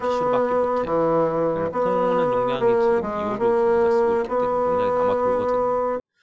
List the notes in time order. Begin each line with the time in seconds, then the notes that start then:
0.00 B3
0.85 E3
1.72 B3
2.59 A#3
3.01 G#3
3.38 A#3
4.28 B3